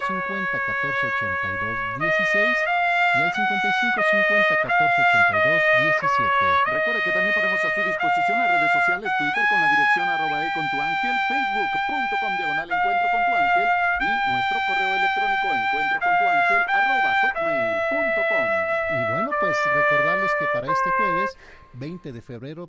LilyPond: \new Staff \with { instrumentName = "trumpet" } { \time 4/4 \tempo 4 = 90 cis''2. dis''4 | f''4 fis''4 dis''4 f''4 | dis''4 cis''4 dis''2 | f''4. fis''8 gis''4 g''4~ |
g''2. f''4~ | f''4 g''2. | f''4 g''4 e''2~ | e''4 d''2 c''4 | }